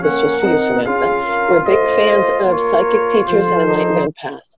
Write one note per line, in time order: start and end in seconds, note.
0.00 0.41 A#3
0.00 0.41 C#4
0.00 0.83 A#4
0.00 0.84 F#5
0.41 0.82 C4
0.41 0.85 D#4
0.83 1.66 C#4
0.83 3.66 F4
0.83 1.23 G#4
0.83 1.65 F5
1.25 1.65 A#4
1.65 2.45 A3
1.65 2.44 C5
1.65 2.46 D#5
2.44 3.26 A#3
2.44 3.25 A#4
2.51 3.27 C#5
3.27 4.07 F3
3.27 4.07 A4
3.27 4.07 C5
3.66 4.07 D#4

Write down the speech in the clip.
This was for you, Samantha. We're big fans of psychic teachers and enlightened empaths.